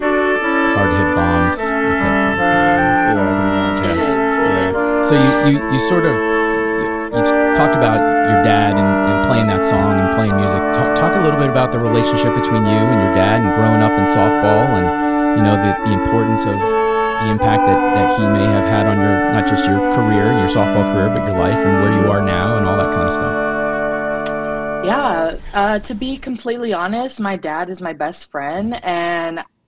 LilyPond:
<<
  \new Staff \with { instrumentName = "flute" } { \time 4/4 \tempo 4 = 76 d''2 e''4 f''8 g''8 | e''2 d''4 cis''4~ | cis''4 d''8 e''8 f''4 e''4~ | e''4 d''2. |
e''4 fis''2~ fis''8 g''8 | a''2 g''8 fis''8 e''4 | fis''2 e''4. d''8~ | d''1 | }
  \new Staff \with { instrumentName = "oboe" } { \time 4/4 a'4. g'8 a'2 | ais'4 a'4 f'8 g'8 a'4~ | a'4 g'4 a'4 ais'4 | a'8 g'8 fis'2 a'4~ |
a'1~ | a'4 cis''4 b'4. a'8~ | a'4 b'2 a'4 | fis'1 | }
  \new Staff \with { instrumentName = "clarinet" } { \time 4/4 fis'8 e'8 d'4 cis'4 d'4~ | d'4 cis'4 d'4 e'4~ | e'4 d'2. | cis'4 a2 fis'4 |
e'4 d'2. | e'4 a'4 d'4 e'4 | d'2. cis'4 | a1 | }
  \new Staff \with { instrumentName = "bassoon" } { \time 4/4 d'8 cis'8 b4 a8 g8 f4 | g4 a8 ais4. a4~ | a4 ais4 a4 g4 | a4 d2 d'4 |
cis'4 d'4 d4 d'4 | cis'4 a4 b4 cis'4 | d'8 cis'8 b8 a8 g4 a4 | d1 | }
>>